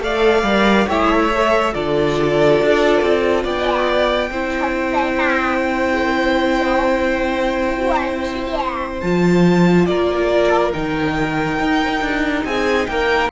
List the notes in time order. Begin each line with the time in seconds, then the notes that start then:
0.00 A3 A4 D5 F5
0.42 G3 A#4
0.88 A3 E4 C#5 E5
1.31 A4
1.72 D3 F4 A4 D5
2.61 D4
3.02 C4
3.43 B3 D5 G5
4.29 C4 E4 C5
9.00 F3 F4 A5
9.85 A#3 A#4 D5
10.73 D#3 D#4 G5
11.60 D#4
12.01 D4
12.44 C4 G#4 G#5
12.86 A#3 A#4 G5